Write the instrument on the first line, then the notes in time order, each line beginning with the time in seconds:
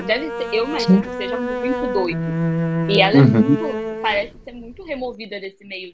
cello
0.00 A#3
1.04 B3
2.10 E3
3.11 A3